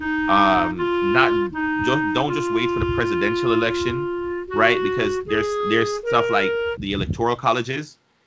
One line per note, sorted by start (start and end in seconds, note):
0.00 0.75 D#4
0.75 1.50 F4
1.50 2.25 D#4
2.26 4.47 F4
4.47 5.22 F#4
5.25 6.00 G#4
6.02 6.77 A#4